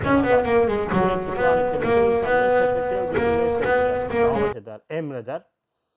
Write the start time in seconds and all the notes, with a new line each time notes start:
0.04 C#4
0.23 B3
0.44 A#3
0.67 G#3
0.92 F#3
1.36 B3
1.83 A#3
2.24 B3
3.17 A#3
3.64 B3
4.10 A#3
4.33 G#3